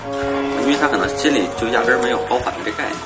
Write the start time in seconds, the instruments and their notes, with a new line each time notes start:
0.00 double bass C#4, horn G#4 C#5, flute F5
1.15 double bass C4
1.50 double bass A#3, horn A#4, flute F#5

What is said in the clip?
因为他可能心里就压根儿没有高反的这概念。